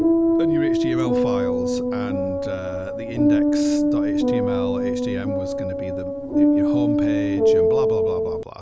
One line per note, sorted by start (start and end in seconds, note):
0.00 1.04 E4
1.04 2.08 B3
2.08 3.13 C#4
3.16 4.20 D4
4.20 5.23 B3
5.23 6.29 C#4
6.32 7.37 D4
7.37 8.42 A3